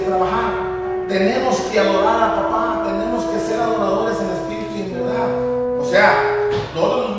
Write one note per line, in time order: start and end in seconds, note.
0.00 1.73 F#4
1.74 4.90 E4
4.90 6.04 B3
6.04 6.62 G#4